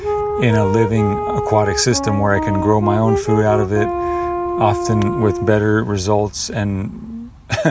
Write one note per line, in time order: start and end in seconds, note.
0.00 0.45 G#4
0.45 0.91 A#4
0.91 1.84 G#4
1.87 2.30 C#4
2.30 2.76 D#4
2.77 3.00 F4
3.01 3.22 G4
3.22 3.44 G#4
3.44 3.67 F#4
3.70 5.56 F4